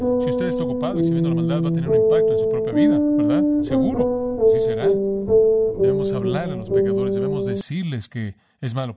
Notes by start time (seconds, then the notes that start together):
0.00 B3
0.92 E3
1.86 A3
2.72 D4
3.70 C4
3.94 B3
4.38 A3
4.81 G3
5.27 A3
5.77 G3
6.21 F#3
6.69 G3